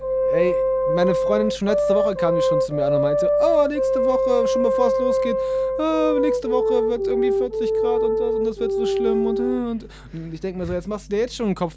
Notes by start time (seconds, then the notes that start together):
0.00 C5
1.64 D5
2.15 C5
2.69 D5
3.74 C5
5.89 B4
6.42 A4
6.95 G4
7.49 A4
8.56 G4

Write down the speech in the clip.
ey, meine Freundin schon letzte Woche kam die schon zu mir an und meinte, oh, nächste Woche, schon bevor es losgeht, oh, nächste Woche wird irgendwie 40 Grad und das und das wird so schlimm und, äh, und, und ich denke mir so, jetzt machst du dir jetzt schon einen Kopf